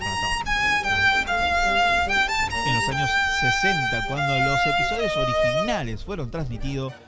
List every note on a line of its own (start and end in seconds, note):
0.00 0.41 A#5
0.46 0.83 G#5
0.83 1.24 G5
1.27 2.08 F5
2.08 2.28 G5
2.28 2.49 A5
2.50 2.91 A#5
2.91 4.15 G5
4.16 4.98 F5
4.98 5.81 D#5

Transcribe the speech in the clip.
ratón. En los años 60, cuando los episodios originales fueron transmitidos